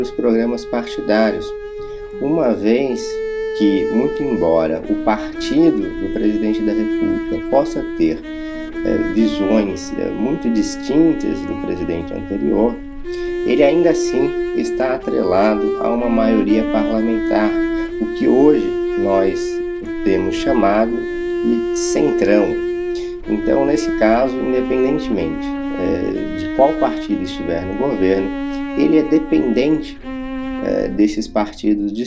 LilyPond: \new Staff \with { instrumentName = "viola" } { \time 4/4 \tempo 4 = 62 gis'2. a'4~ | a'4 dis'8 e'16 fis'16 e'2~ | e'8 dis'8 e'8 d'8 cis'2~ | cis'4. f'2 g'8~ |
g'8 c'8 d'8 e'4 f'4.~ | f'8 e'4 f'2~ f'8 | e'4 c'4 cis'4 dis'4 | cis'2. c'4 | }